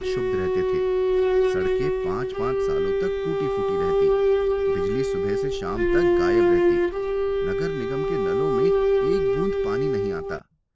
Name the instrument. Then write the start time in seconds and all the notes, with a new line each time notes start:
viola
0.01 F#4
2.32 G4
5.76 F4
6.92 G4